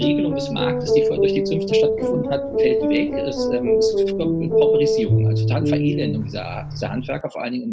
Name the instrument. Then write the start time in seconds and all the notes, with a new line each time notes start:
tuba
0.00 D4
0.29 C#4
0.58 B3
0.86 A3
1.15 G3
1.69 A3
2.00 B3
2.24 C#4
2.53 A3
2.80 D4
3.10 C#4
3.36 B3
3.65 A3
3.92 G3
4.21 E3
4.50 A3
5.07 A2
5.59 D3